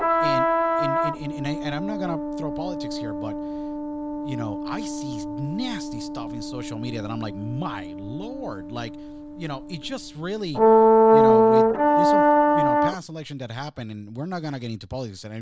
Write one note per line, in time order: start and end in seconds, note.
0.00 1.13 E4
1.13 10.55 D4
10.57 11.74 A3
11.74 12.92 D4